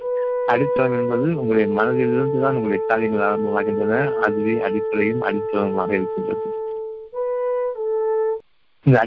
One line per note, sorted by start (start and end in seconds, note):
0.00 1.29 B4
1.31 7.12 A4
7.12 7.75 B4
7.75 8.40 A4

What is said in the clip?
அடித்தளம் என்பது உங்களுடைய மனதிலிருந்து தான் உங்களுடைய காரியங்கள் ஆரம்பமாகின்றன. அதுவே அடிப்படையும் அடித்தளமாக இருக்கின்றது. இந்த